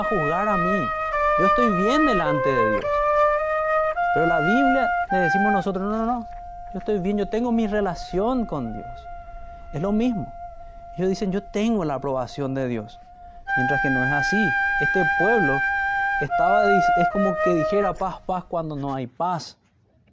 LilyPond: \new Staff \with { instrumentName = "flute" } { \time 4/4 \tempo 4 = 107 dis''2 d''4 dis''4 | c''4 d''4 dis''4 f''4~ | f''4 g''4 f''2~ | f''1~ |
f''1~ | f''1 | g''1~ | g''4 f''4. dis''4. | }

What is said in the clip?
a juzgar a mí. Yo estoy bien delante de Dios. Pero la Biblia le decimos nosotros, no, no, no, yo estoy bien, yo tengo mi relación con Dios. Es lo mismo. Ellos dicen, yo tengo la aprobación de Dios. Mientras que no es así. Este pueblo estaba, es como que dijera paz, paz cuando no hay paz.